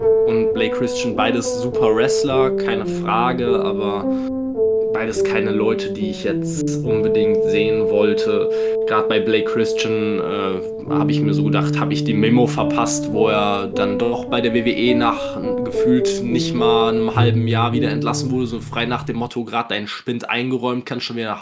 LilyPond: \new Staff \with { instrumentName = "tuba" } { \time 4/4 \tempo 4 = 105 a4 b4 c'8 b8 a4 | g4 f4 g4 c'4 | a4 g4. fis8 e8 d8 | a1~ |
a2. d4~ | d2 d'4 ais4 | b4 cis'4 d'8 cis'8 b8 a8 | g8 e8 a4 a,4 d4 | }